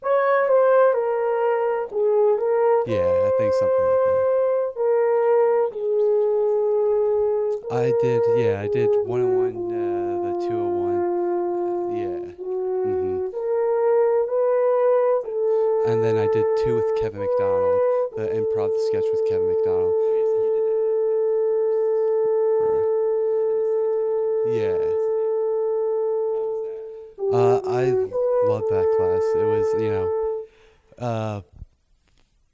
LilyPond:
\new Staff \with { instrumentName = "horn" } { \time 4/4 \tempo 4 = 63 cis''8 c''8 ais'4 gis'8 ais'8 c''4~ | c''4 ais'4 gis'2 | ais'4 gis'8 fis'8 f'2~ | f'4 fis'4 ais'4 b'4 |
a'2 b'4 a'4~ | a'1~ | a'1~ | a'8 g'8 fis'8 b'8 a'2 | }